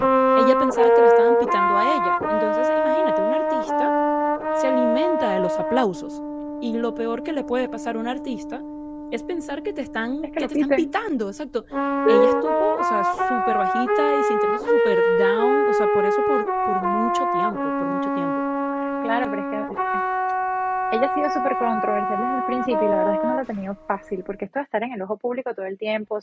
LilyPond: \new Staff \with { instrumentName = "trombone" } { \time 4/4 \tempo 4 = 82 c'4 ais4 f'4 dis'4~ | dis'4 d'4 dis'2 | d'1~ | d'1 |
cis'4 dis'8 f'8 fis'4 gis'4 | ais'4 gis'4. fis'8 f'4 | cis'2. fis'4~ | fis'2. dis'4 | }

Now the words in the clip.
Ella pensaba que la estaban pitando a ella. Entonces, imagínate, un artista se alimenta de los aplausos y lo peor que le puede pasar a un artista es pensar que te están, que, te están pitando, exacto. Ella estuvo, o sea, súper bajita y sintiéndose súper down, o sea, por eso por, por mucho tiempo, por mucho tiempo. Claro, pero es que ella ha sido súper controversial desde el principio y la verdad es que no lo ha tenido fácil, porque esto de estar en el ojo público todo el tiempo, o